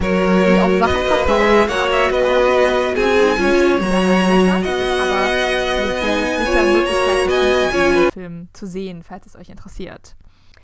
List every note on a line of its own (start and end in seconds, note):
0.00 0.83 F#3
0.00 1.26 F#4
0.00 0.82 A#4
0.00 0.83 C#5
0.82 1.05 B3
0.82 1.67 B4
0.82 1.25 D#5
1.05 1.26 A#3
1.26 1.67 G#3
1.26 1.68 G#4
1.26 1.67 E5
1.67 2.09 A#3
1.67 3.18 F#4
1.67 2.10 C#5
1.67 1.89 F#5
1.92 2.11 E5
2.10 2.95 B3
2.10 2.95 B4
2.10 2.95 D#5
2.95 3.38 C4
2.95 3.37 G#4
2.95 3.80 G#5
3.19 3.37 D#4
3.37 3.80 C#4
3.37 3.79 F4
3.37 4.62 C#5
3.80 4.65 F#3
3.80 6.01 F#4
3.80 4.63 A#5
4.62 6.85 B3
4.62 6.41 D#5
4.62 6.01 F#5
6.01 6.43 D#4
6.01 6.85 G#5
6.45 6.88 F4
6.45 7.28 C#5
6.85 7.26 A#3
6.85 7.72 F#4
6.85 7.27 A#5
7.26 7.68 B3
7.26 7.70 D#5
7.26 8.10 G#5
7.72 8.10 C#4
7.72 8.10 F4
7.72 7.93 C#5
7.94 8.10 B4